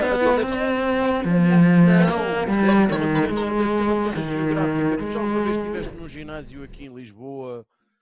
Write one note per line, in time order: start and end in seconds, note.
0.00 0.41 B3
0.41 1.24 C4
1.24 2.07 F3
2.09 2.47 A#3
2.47 2.89 G3
2.90 3.29 D#3
3.29 4.12 G#3
4.15 4.98 D#3
4.99 5.82 G#3